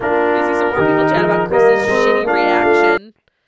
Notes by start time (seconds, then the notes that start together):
0.00 A#3 D4 F4 A#4
0.74 D#3 D#4 G4
1.14 F3 G#4
1.47 G3 A#3 A#4 D#5
1.87 G#3 C4
2.23 A#3 D4 F4 F5
2.63 A3